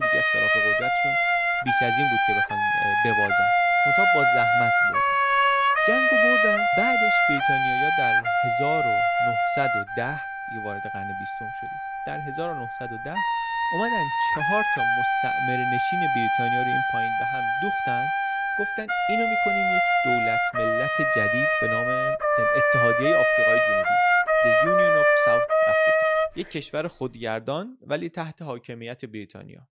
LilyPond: \new Staff \with { instrumentName = "trumpet" } { \time 4/4 \tempo 4 = 73 dis''4 f''4 g''4 gis''4 | f''2 cis''4 dis''4 | f''4 g''4 f''2 | g''1 |
ais''4. gis''8 g''2~ | g''2. f''4~ | f''4 dis''2 d''4 | dis''4 f''8 dis''8 d''4 dis''4 | }